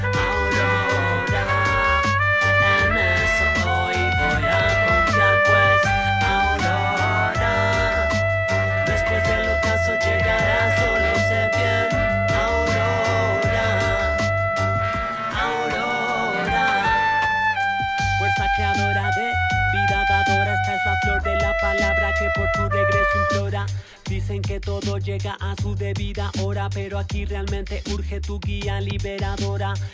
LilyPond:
\new Staff \with { instrumentName = "trumpet" } { \time 4/4 \tempo 4 = 82 b'2 cis''4 d''4 | e''4 fis''4 e''4 d''4 | g''4 fis''4 e''2~ | e''1~ |
e''1~ | e''4 fis''4. g''8 a''4 | g''2 fis''4 g''4 | fis''4 e''2 d''4 | }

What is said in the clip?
Aurora. En eso hoy voy a confiar, pues, Aurora. Después del ocaso llegarás, yo lo sé bien, Creadora de vida dadora. Esta es la flor de la palabra que por tu regreso implora. Dicen que todo llega a su debida hora, pero aquí realmente urge tu guía liberadora.